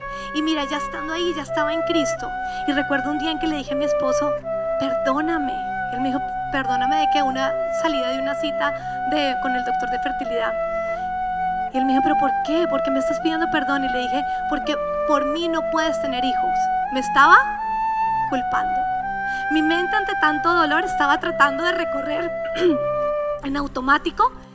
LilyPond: \new Staff \with { instrumentName = "flute" } { \time 4/4 \tempo 4 = 82 cis''2 e''4 fis''4~ | fis''4 d''4 e''4 fis''4~ | fis''4 g''4 e''2 | fis''2 e''4 fis''4 |
g''4 e''4 fis''2 | d''4 e''4 fis''4 gis''4 | a''4 fis''4 g''2 | fis''4 e''2 d''4 | }